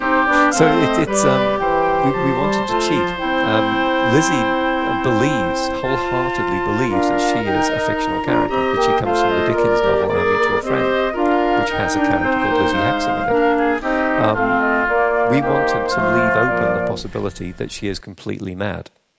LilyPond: <<
  \new Staff \with { instrumentName = "flute" } { \time 4/4 \tempo 4 = 113 c''8 d''8 f''8 dis''8 d''4 g''4 | a''2 g''2~ | g''2. a''4~ | a''4 f''4 g''8 dis''8 ais''4~ |
ais''8 g''8 f''8 dis''8 d''4 ais'4 | dis''4 f''4 g''2 | f''2 dis''4 f''8 dis''8 | d''4 c''2 d''4 | }
  \new Staff \with { instrumentName = "oboe" } { \time 4/4 g'4 c''4 b'4 c''4~ | c''1~ | c''1~ | c''4 ais'2. |
dis''4 c''4 ais'4 d''4 | c''4 ais'2 c''4~ | c''4 ais'8 gis'8 g'4 f'4~ | f'4 g'4 f'2 | }
  \new Staff \with { instrumentName = "clarinet" } { \time 4/4 dis'8 d'8 c'4 g'2~ | g'4 f'4 e'2~ | e'2. f'4~ | f'2 dis'4. f'8 |
g'4 f'4. g'8 gis'4 | g'4 f'4 dis'2~ | dis'4 d'4 dis'4 c'4 | ais2 a4 f4 | }
  \new Staff \with { instrumentName = "bassoon" } { \time 4/4 c'8 b8 a4 g4 e4 | f8 g8 a8 f8 c'2~ | c'2. f'4~ | f'4 d'4 dis'4. d'8 |
c'8 ais8 a4 ais2 | c'4 d'4 dis'8 d'8 c'8 ais8 | gis4 ais4 c'4 a4 | ais4 dis4 f4 ais,4 | }
>>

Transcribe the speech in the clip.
So it, it's um, we we wanted to cheat. Um, Lizzie uh, believes wholeheartedly believes that she is a fictional character. That she comes from the Dickens novel Our Mutual Friend, which has a character called Lizzie Hexam in it. We wanted to leave open the possibility that she is completely mad,